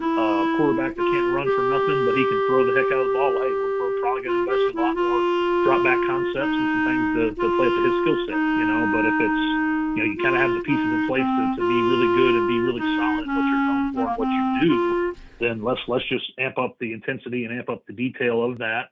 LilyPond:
\new Staff \with { instrumentName = "clarinet" } { \time 4/4 \tempo 4 = 127 e'2 f'4 g'4~ | g'1~ | g'4 f'8 g'8 e'8 f'4.~ | f'4. dis'2 f'8~ |
f'4. dis'2~ dis'8~ | dis'4. f'4 dis'4 c'8~ | c'8 f'2~ f'8 dis'4 | cis'4. c'16 ais16 c'4 f'4 | }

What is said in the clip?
a quarterback that can't run for nothing, but he can throw the heck out of the ball. Hey, we're probably going to invest in a lot more drop back concepts and some things to to play up to his skill set. You know, but if it's you know, you kind of have the pieces in place to, to be really good and be really solid in what you're known for and what you do, then let's let's just amp up the intensity and amp up the detail of that,